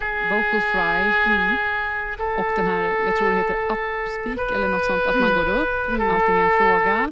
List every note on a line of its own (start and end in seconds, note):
0.00 2.17 G#4
2.18 4.36 A4
4.36 5.98 B4
5.98 7.07 A4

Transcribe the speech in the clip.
vocal fry Mm. och den här, jag tror det heter upspeak eller något sånt, att man Mm. går upp, Mm. allting är en fråga.